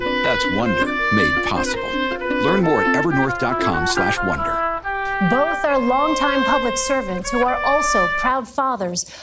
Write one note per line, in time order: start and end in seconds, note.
0.00 0.63 B4
0.65 0.85 C5
0.85 1.51 D5
1.55 1.65 C5
1.65 1.75 B4
1.75 2.18 C5
2.20 2.62 B4
2.62 3.06 A4
3.10 3.27 G4
3.27 3.49 F4
3.49 3.71 E4
3.72 3.94 F#4
3.94 4.16 G4
4.16 4.36 F4
4.36 4.80 E4
4.83 5.67 G4
5.67 7.21 C5
7.23 7.45 C#5
7.47 8.31 D5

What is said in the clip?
That's Wonder made possible. Learn more at evernorth.com/wonder. Both are longtime public servants who are also proud fathers